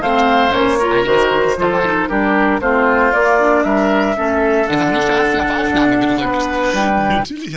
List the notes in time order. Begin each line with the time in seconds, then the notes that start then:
0.00 A3 C4 C5 F5
0.51 A#3 C#4 C#5
0.79 F4 A#4
1.04 D#3 F#4 C5
1.56 F3 F4 A4
1.84 D#4
2.08 G3 D4 G4 A#4
2.60 A3 C4 F4 C5
3.12 A#3 D5
3.39 D4
3.63 G3 A#4 E5
4.15 A3 C#4 A4
4.66 D3 D4 F#5
5.69 D4
6.20 B3 B4
6.73 G3 G5